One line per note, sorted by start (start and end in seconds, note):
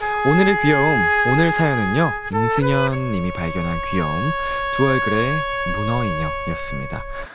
0.00 2.32 G#4
2.32 2.61 A4
2.61 2.90 B4
2.91 7.26 C#5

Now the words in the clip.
오늘의 귀여움, 오늘 사연은요, 임승현 님이 발견한 귀여움, 두 얼굴의 문어 인형이었습니다.